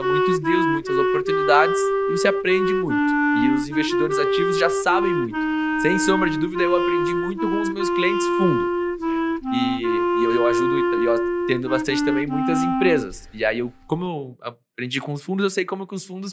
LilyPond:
\new Staff \with { instrumentName = "clarinet" } { \time 4/4 \tempo 4 = 147 fis'4 e'4 fis'4 g'4~ | g'2 fis'4 d'4~ | d'4 dis'8 f'8 g'2 | f'4 dis'2. |
f'2 e'4 f'4~ | f'2 e'4 c'4 | f'1~ | f'8 dis'8 d'4 c'2 | }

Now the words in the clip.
a muitos deals, muitas oportunidades e você aprende muito. E os investidores ativos já sabem muito. Sem sombra de dúvida, eu aprendi muito com os meus clientes fundo. E, e eu, eu, ajudo e eu atendo bastante também muitas empresas. E aí, eu, como eu aprendi com os fundos, eu sei como que os fundos